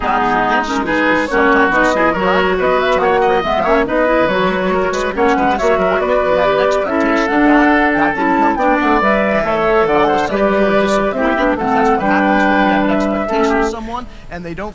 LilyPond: <<
  \new Staff \with { instrumentName = "flute" } { \time 4/4 \tempo 4 = 140 gis'4. ais'8 b'4 cis''4 | dis''4 cis''4 dis''8 e''8 fis''4 | e''4 dis''4 cis''2 | fis''4 e''4 d''2 |
e''4 fis''4. g''8 a''4 | g''8 fis''8 e''2 fis''4 | d''2 e''4 fis''4 | g''2 e''2 | }
  \new Staff \with { instrumentName = "oboe" } { \time 4/4 dis'2 gis'4 fis'4~ | fis'8 gis'8 ais'4 b'4 cis''8 dis''8~ | dis''8 cis''8 b'2 ais'8 b'8 | cis''8 b'8 cis''8 ais'8 b'2 |
a'1 | d''2 cis''4 d''8 c''8 | b'2 g'4 a'4 | b'2. a'8 g'8 | }
  \new Staff \with { instrumentName = "clarinet" } { \time 4/4 b4. cis'8 dis'4 cis'4 | dis'8 e'8 fis'2. | b8 cis'8 dis'8 e'8 fis'2 | cis'4 fis'2 g'4 |
e'4 d'2 e'4 | d'4 b'4 a'2 | g'2 e'8 d'8 c'4 | d'2. cis'4 | }
  \new Staff \with { instrumentName = "bassoon" } { \time 4/4 gis2. ais4 | b4 fis4 b4 ais4 | gis8 ais8 b4 fis4. gis8 | ais8 gis8 ais8 fis8 b2 |
cis'4 d'2 cis'4 | b8 a8 g4 a4 d4 | g2 c'8 b8 a4 | g2. a4 | }
>>